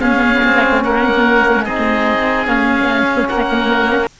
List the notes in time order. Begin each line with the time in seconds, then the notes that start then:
0.00 C#4 G#4 F5
0.44 C4
0.83 A#3 A#4 F#5
1.64 C4 D#4 G#4 D#5
2.46 C#4 F5
3.28 A#3 A#4 F#5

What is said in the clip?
And sometimes that goes wrong. Sometimes they have to leave um, a split second's notice.